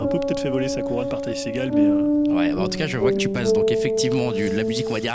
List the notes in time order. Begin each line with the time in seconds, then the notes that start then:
0.00 C#4
1.69 D4
2.56 F#3
2.98 G3
3.42 A3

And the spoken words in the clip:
un peu peut-être fait voler sa couronne par Ty Seagal, mais. Ouais, bah, en tout cas je vois que tu passes donc effectivement du, de la musique on va dire